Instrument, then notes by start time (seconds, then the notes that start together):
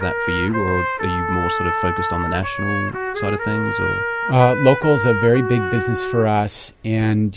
trumpet
0.00 A#4
0.53 C5
0.99 A4
2.42 C#5
2.93 F#4
3.15 G#4
3.38 A#4
4.39 B4
4.82 A#4
5.33 F#4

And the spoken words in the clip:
that for you, or are you more sort of focused on the national side of things, or? Uh, local is a very big business for us, and